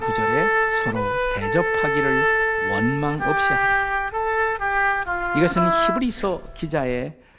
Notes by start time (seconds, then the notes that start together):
0.00 A4
0.94 B4
1.40 A4
3.18 G4
4.11 A4
4.59 G4
5.06 F4
5.55 E4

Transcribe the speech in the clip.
9절에 서로 대접하기를 원망 없이 하라. 이것은 히브리서 기자의